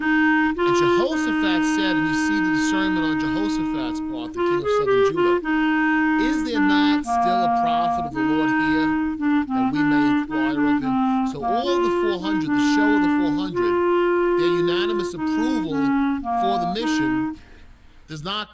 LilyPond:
\new Staff \with { instrumentName = "clarinet" } { \time 4/4 \tempo 4 = 111 dis'4 f'4 dis'2~ | dis'1 | f'8 gis'8 g'8 f'8 dis'2 | d'4 ais2 dis'4~ |
dis'4 d'8 c'8 d'4 dis'8 d'8 | c'4 ais8 f'4 dis'8 d'4~ | d'4 f'2. | dis'4 cis'4 ais4 dis'4 | }